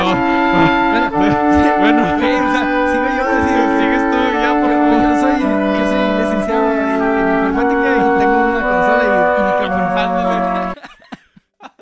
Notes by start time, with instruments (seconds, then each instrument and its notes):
0.00 clarinet E4, flute A5
0.06 bassoon C#4, oboe F5
1.10 bassoon D4, clarinet D4, oboe A4, flute F#5
2.19 bassoon B3, oboe B4, flute G5
3.23 bassoon C#4, clarinet E4, oboe A4
4.31 bassoon D4, clarinet D4, flute F#5
5.38 bassoon G3, oboe B4, flute E5
6.46 bassoon A3, clarinet C#4, oboe A4
6.98 oboe G4
7.51 bassoon A#3, oboe F#4, flute F#5
8.59 clarinet B3, bassoon B3, flute D5
9.64 bassoon F#3, clarinet A#3, flute C#5
10.21 oboe E4